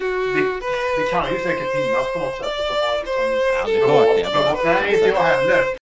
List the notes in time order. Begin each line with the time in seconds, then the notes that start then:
0.00 F#4
0.60 B4
1.23 C5
2.42 D5
3.05 C5
3.64 A4
4.23 D5
4.53 B4
4.90 A4
5.14 C5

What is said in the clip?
det, det kan ju säkert finnas på något sätt att de har liksom... Jag har aldrig hört det. Bara, nej, inte jag heller.